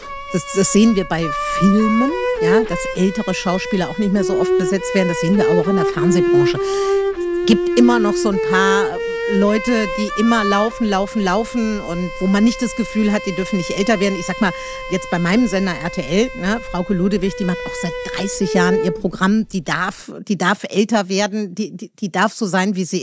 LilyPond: \new Staff \with { instrumentName = "viola" } { \time 4/4 \tempo 4 = 101 cis''2 d''4 cis''8 b'8 | a'8 c''8 b'2 fis'4 | b'4 a'8 g'8 f'4 g'4 | f'2 a'4 ais'4 |
c''4 d''4 c''2~ | c''1~ | c''1~ | c''4 b'2 a'4 | }